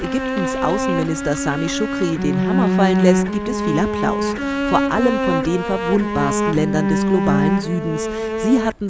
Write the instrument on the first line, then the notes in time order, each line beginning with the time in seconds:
cello
0.00 C4
1.06 C#4
2.17 F#3
3.27 G#3
4.37 C#4
4.91 C4
5.44 A#3
6.00 G#3
6.55 G3
7.62 A3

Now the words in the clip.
Ägyptens Außenminister Sami Shukri den Hammer fallen lässt, gibt es viel Applaus. Vor allem von den verwundbarsten Ländern des globalen Südens. Sie hatten